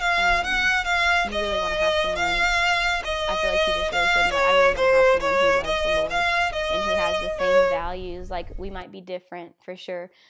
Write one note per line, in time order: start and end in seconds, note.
0.00 0.43 F5
0.43 0.84 F#5
0.84 1.28 F5
1.31 2.15 D#5
2.15 3.02 F5
3.04 3.91 D#5
3.92 4.31 F5
4.31 4.74 C#5
4.76 5.20 C5
5.20 5.63 C#5
5.64 6.07 D#5
6.10 6.52 F5
6.52 7.38 D#5
7.38 7.82 C#5